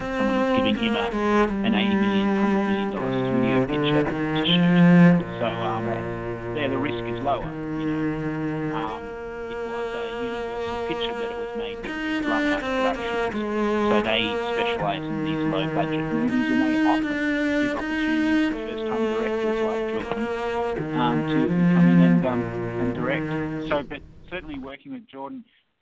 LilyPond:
\new Staff \with { instrumentName = "cello" } { \time 4/4 \tempo 4 = 81 c'4 ais8 gis8 g2 | c4 d8 dis8 f4 ais,4~ | ais,2 dis2 | ais1 |
dis'8 d'8 c'8 ais8 gis4 ais4 | dis2 dis'4 d'4 | dis'4 a2 ais4 | dis4 f4 ais,4 dis4 | }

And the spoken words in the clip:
someone was giving him a an eighty million, hundred million dollar studio picture to shoot. So um, right. There the risk is lower. You know, um, it was a Universal picture, but it was made through Blumhouse Productions. So they specialize in these low budget movies, and they often give opportunities to first time directors like Jordan um, to come in and um, and direct. So, but certainly working with Jordan,